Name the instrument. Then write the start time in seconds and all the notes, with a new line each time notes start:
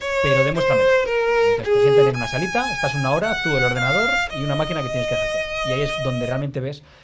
violin
0.00 C#5
0.55 C5
1.05 A#4
1.64 G#4
2.14 G#5
3.23 F#5
3.75 F5
4.29 D#5